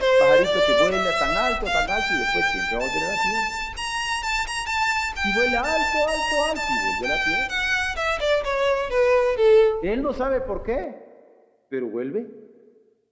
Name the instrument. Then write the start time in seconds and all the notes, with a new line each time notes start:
violin
0.00 C5
0.44 D5
0.91 E5
1.65 F5
1.87 G5
2.79 A5
3.76 A#5
4.23 A5
4.47 A#5
4.66 A5
5.16 G5
5.63 A5
6.07 A#5
6.55 A5
7.03 G5
7.49 F#5
7.96 E5
8.20 D5
8.44 C#5
8.90 B4
9.36 A4